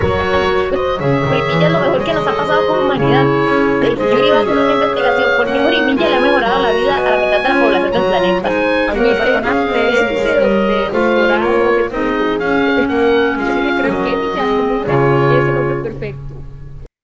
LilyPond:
<<
  \new Staff \with { instrumentName = "oboe" } { \time 4/4 \tempo 4 = 121 cis''4. dis''8 e''2 | dis''2 cis''2 | dis''4 e''4 f''4 fis''4 | gis''4 ais''4 gis''2 |
ais''4 gis''4 fis''4 f''4~ | f''4 dis''4 f''4 cis''4 | dis''4 f''4 fis''4 f''4 | dis''2 cis''2 | }
  \new Staff \with { instrumentName = "horn" } { \time 4/4 ais'4. c''8 cis''2~ | cis''4 c''4 gis'2 | c''4 cis''2. | b'4 ais'4 dis''4 cis''4~ |
cis''4 c''4 cis''8 dis''8 f''8 dis''8 | cis''2 c''4 ais'4 | gis'2 ais'4 f'4 | ais'4 gis'2. | }
  \new Staff \with { instrumentName = "clarinet" } { \time 4/4 fis'2 gis'2~ | gis'8 a'8 gis'8 fis'8 e'2 | gis'2. cis'8 dis'8 | f'4 fis'2 f'4 |
fis'8 f'8 dis'4 ais'4 gis'4 | ais'2 f'2 | dis'4 cis'2.~ | cis'4 c'4 f'2 | }
  \new Staff \with { instrumentName = "double bass" } { \time 4/4 fis2 cis8 dis8 e8 fis8 | gis2 cis4 cis'4 | gis4 cis'4 b4 ais4 | gis4 fis4 b4 cis'4 |
fis4 gis4 ais8 c'8 cis'8 c'8 | ais8 gis8 g4 a4 ais4 | c'4 cis'4 ais4 gis4 | fis4 gis4 cis2 | }
>>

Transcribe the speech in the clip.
Ya cállense, Jurimilla es lo mejor que nos ha pasado como humanidad. Eh, Yuri va a hacer una investigación. ¿Por qué Jurimilla le ha mejorado la vida a la mitad de la población del planeta? Ahorita mi saca una tesis, mi tesis de, tesis. doc- de doctorado va a ser sobre Jorimilla. Yo, Sí le ¿por creo. qué Miyamura es el hombre perfecto?